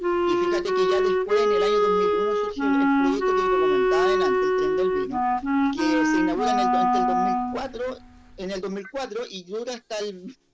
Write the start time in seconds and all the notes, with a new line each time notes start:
0.00 F4
0.64 F#4
1.25 G#4
2.56 C#4
3.17 F#4
5.08 B3
5.42 C#4
5.74 D#4
6.35 B3